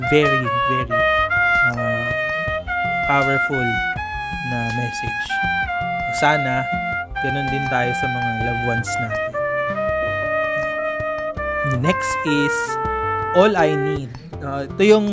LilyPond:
\new Staff \with { instrumentName = "trumpet" } { \time 4/4 \tempo 4 = 137 f''8 dis''8 cis''4 dis''4 f''4 | dis''2 f''2 | fis''4 gis''2. | g''4 f''2.~ |
f''16 g''2.~ g''8.~ | g''16 f''8 dis''8 d''4 dis''4.~ dis''16~ | dis''2 d''4 c''4 | ais'4 a'2 g'4 | }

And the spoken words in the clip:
very, very uh, powerful na message. Sana, ganun din tayo sa mga loved ones natin. The next is All I Need uh, ito yung